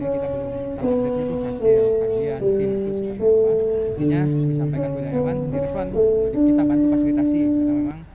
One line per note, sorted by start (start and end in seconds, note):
0.00 0.79 C#4
0.81 1.60 B3
1.60 2.39 A3
2.40 3.19 G3
3.19 3.96 A3
3.96 4.74 D3
4.74 5.11 C#4
5.11 5.51 B3
5.52 5.91 C#4
5.94 6.33 A3
6.33 7.91 D4